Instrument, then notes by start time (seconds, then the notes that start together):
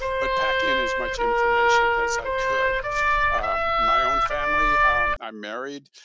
oboe
0.00 C5
1.17 A#4
2.24 C5
2.83 D5
3.42 E5
4.29 D5